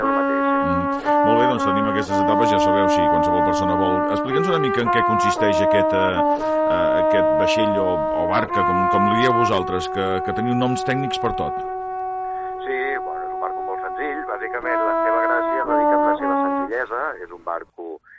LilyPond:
\new Staff \with { instrumentName = "trombone" } { \time 4/4 \tempo 4 = 115 cis'2 d'4 cis'4 | d'1~ | d'16 g'4 f'4 dis'4. d'16~ | d'16 dis'2.~ dis'8.~ |
dis'16 f'2 fis'4.~ fis'16~ | fis'1~ | fis'1 | e'2 d'4 cis'4 | }